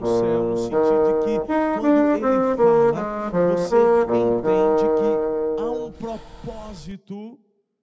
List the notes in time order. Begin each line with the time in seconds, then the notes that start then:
0.00 A#2
0.70 D#3
1.48 D#4
1.81 D4
2.22 C4
2.57 A#3
2.94 G#3
3.31 F3
3.69 A#3
4.06 A#2
4.42 D#3